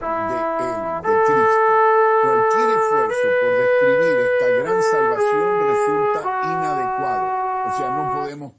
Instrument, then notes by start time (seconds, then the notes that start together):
trombone
0.01 E4
1.03 A4
3.10 B4
4.65 A4
5.16 G#4
6.23 F#4